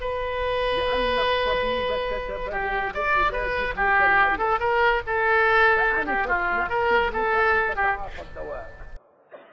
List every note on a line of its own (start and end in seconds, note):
0.00 2.51 B4
2.51 2.93 G4
2.94 3.32 D5
3.32 3.74 B4
3.76 4.38 G4
4.38 4.59 A4
4.60 5.02 A#4
5.06 6.06 A4
6.06 6.27 G4
6.27 6.69 F4
6.69 7.11 A#4
7.13 7.75 A4
7.76 7.97 G4